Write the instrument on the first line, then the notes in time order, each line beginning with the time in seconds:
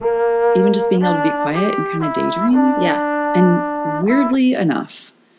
trombone
0.00 A#3
1.01 D4
1.54 G4
2.01 E4
2.53 D4
4.08 E4